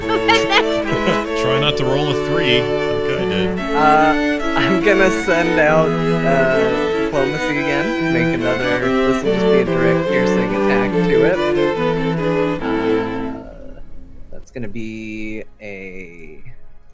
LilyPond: <<
  \new Staff \with { instrumentName = "violin" } { \time 4/4 \tempo 4 = 143 cis''4. d''8 e''4 cis''4 | d''1~ | d''8 e''4 fis''4 e''4 fis''8~ | fis''4. e''2~ e''8~ |
e''4 fis''4 g''2 | fis''4 e''4 d''4 c''4~ | c''4 b'4 a'4 d''8 c''8 | b'8 a'8 b'4 a'2 | }
  \new Staff \with { instrumentName = "violin" } { \time 4/4 a'2 b'4 a'4~ | a'1~ | a'2.~ a'8 cis''8~ | cis''8 b'8 a'8 gis'2 a'8~ |
a'4 b'2. | c''8 d''8 g'4 a'4 g'4 | a'4 g'4 a'4 b'8 a'8~ | a'4 gis'4 e'2 | }
  \new Staff \with { instrumentName = "viola" } { \time 4/4 e'1 | fis'1~ | fis'8 cis'4 d'4 e'4.~ | e'8 dis'4 b2 cis'8 |
d'8 e'8 fis'8 dis'8 e'2~ | e'8 d'8 c'4 a4 e'4 | d'2~ d'8 e'8 f'4 | b8 c'8 d'4 c'2 | }
  \new Staff \with { instrumentName = "cello" } { \time 4/4 a,4 a4 gis4 a4 | d2.~ d8 fis8~ | fis8 a4 d'4 cis'4 a8~ | a8 b4 e2 a8 |
b8 cis'8 dis'8 b8 e'4 e4 | a8 b8 c'4 fis4 e4 | fis4 g4 f8 e8 d4 | e2 a,2 | }
>>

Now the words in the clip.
Let Nash finish. Try not to roll a three like I did. Uh, I'm gonna send out uh, diplomacy again. Make another. This will just be a direct piercing attack to it. Uh, that's gonna be a